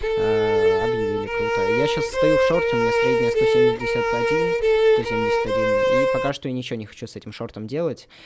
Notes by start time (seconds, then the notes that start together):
0.01 A4
1.25 A#4
2.12 C5
2.53 A#4
3.34 A4
3.79 A#4
4.61 A4
5.04 A#4
5.46 C5